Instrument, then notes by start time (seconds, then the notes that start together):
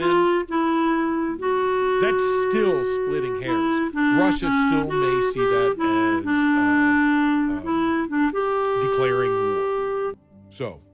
clarinet
0.00 F4
0.48 E4
1.38 F#4
3.44 E4
3.92 D4
4.39 C#4
4.86 F#4
5.34 G4
5.76 E4
6.22 D4
7.62 E4
8.08 D4
8.32 G4